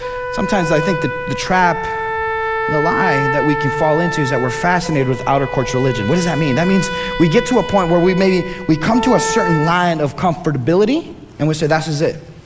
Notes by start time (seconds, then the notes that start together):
0.00 B4
1.61 A4
4.81 B4
8.89 A4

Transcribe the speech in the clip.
Sometimes I think the, the trap and the lie that we can fall into is that we're fascinated with outer courts religion. What does that mean? That means we get to a point where we maybe we come to a certain line of comfortability and we say, this is it.